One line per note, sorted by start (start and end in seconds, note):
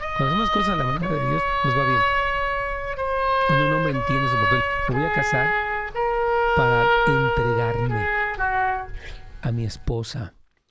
0.00 0.98 D#5
1.01 2.96 C#5
2.96 3.92 C5
3.92 4.90 C#5
4.92 5.91 G#4
5.94 7.89 A#4
7.89 8.37 G#4
8.37 8.87 F#4